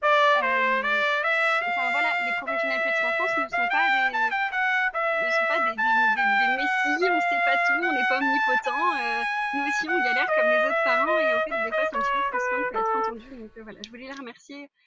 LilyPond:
\new Staff \with { instrumentName = "trumpet" } { \time 4/4 \tempo 4 = 146 d''4 c''4 d''4 e''4 | f''2 e''2~ | e''8 f''8 g''4 a''8 g''8 fis''4 | e''2 a''4 g''4 |
fis''4 f''2 fis''4 | a''4 gis''2. | fis''4 dis''4 e''4 dis''4 | e''8 dis''8 cis''4 b'4 a'4 | }